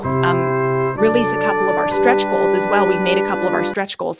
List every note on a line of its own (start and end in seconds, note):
0.00 0.95 C3
0.00 0.95 E4
0.00 0.94 G4
0.00 0.97 C5
0.95 1.89 F#3
0.95 3.74 D4
0.95 1.87 A4
0.95 1.90 D5
1.87 3.74 G3
1.87 3.28 G4
1.87 3.74 B4
3.30 3.74 F4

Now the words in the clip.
um, release a couple of our stretch goals as well. We've made a couple of our stretch goals.